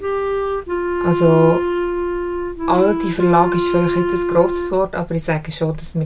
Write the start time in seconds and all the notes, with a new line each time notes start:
0.00 G4
0.66 F4
2.56 E4
3.16 F4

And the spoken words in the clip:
Also all die Verlage ist vielleicht jetzt ein grosses Wort, aber ich sage schon, dass wir